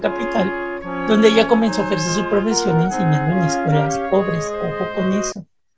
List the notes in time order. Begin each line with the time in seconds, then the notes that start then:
0.00 C#3 F4 G#4 C#5
0.81 F3 C#4 C#5 G#5
1.62 F#3 D#4 C5
2.02 G#3 F4
2.47 A#3 A#4 F#5
2.89 C4 D#4 G#4
3.28 C#4 F4 F5
3.71 G4 A#4
3.89 C#5
4.09 G#3 G#4 D#5
4.53 C5
4.93 F#4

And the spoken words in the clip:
capital, donde ella comenzó a ejercer su profesión enseñando en escuelas pobres. Ojo con eso.